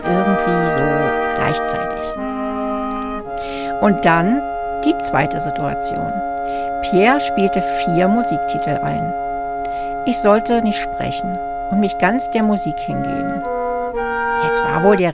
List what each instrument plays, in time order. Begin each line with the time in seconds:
0.00 bassoon D#3, clarinet A#3, oboe G4, flute D#5
2.15 bassoon G#3, clarinet C4, oboe G#4
3.22 bassoon C#3, clarinet C#4, flute F5
12.87 bassoon C#4
13.41 bassoon B3
13.91 bassoon A#3, oboe A#4, flute G5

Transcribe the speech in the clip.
irgendwie so gleichzeitig. Und dann die zweite Situation. Pierre spielte vier Musiktitel ein. Ich sollte nicht sprechen und mich ganz der Musik hingeben. Jetzt war wohl der